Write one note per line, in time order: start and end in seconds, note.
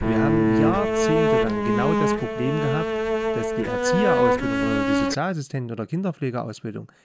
0.01 0.74 A2
0.74 1.47 A3
1.47 2.18 G#3
2.18 3.65 A3
3.66 4.39 B3
4.39 5.12 C#4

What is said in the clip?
Wir haben jahrzehntelang genau das Problem gehabt, dass die Erzieherausbildung oder die Sozialassistenten- oder Kinderpflegeausbildung,